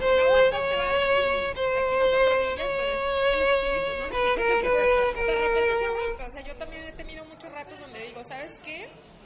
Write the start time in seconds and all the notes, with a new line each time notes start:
0.00 C5
0.51 C#5
1.55 C5
2.57 C#5
4.11 B4
4.37 A#4
4.62 B4
5.15 A#4